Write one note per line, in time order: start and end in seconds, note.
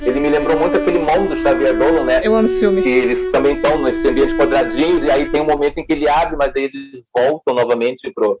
0.00 1.11 D4
1.14 2.21 E4
2.21 3.32 F#4
3.36 5.58 E4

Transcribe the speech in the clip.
Ele me lembrou muito aquele mom do Xavier Dolan, né? Eu amo esse filme. Que eles também estão nesse ambiente quadradinho, e aí tem um momento em que ele abre, mas aí eles voltam novamente pro.